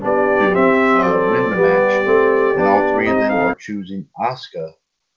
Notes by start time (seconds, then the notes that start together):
0.00 B3 D4 G4 D5
0.53 C4 E5
1.02 F#3 A4 D5
1.51 G3 B3 G4
2.04 A3 C4
2.55 B3 D4
3.05 C4 D#4 D#5
3.29 A4 F5